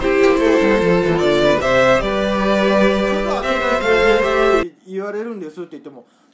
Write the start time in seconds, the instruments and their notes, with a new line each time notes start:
0.00 cello C4, viola E4, violin G4 C5
0.22 cello A#3
0.36 cello A3, violin A4
0.60 cello G3
0.78 cello F3, viola F4
1.04 cello E3
1.18 cello D3, violin D5
1.43 violin B4
1.60 cello C3, viola G4, violin C5 E5
2.00 cello G3, violin B4 D5
3.41 cello C4, violin C5 E5
3.61 cello B3
3.81 cello A3, viola A4, violin F5
4.02 cello G#3
4.22 cello A3, viola G4, violin E5